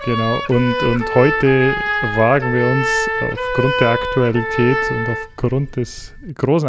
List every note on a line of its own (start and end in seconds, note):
0.00 0.48 C#5
0.50 0.98 B4
0.99 1.44 A4
1.44 2.39 G#4
2.40 3.35 A4
3.36 4.31 B4
4.34 5.29 A4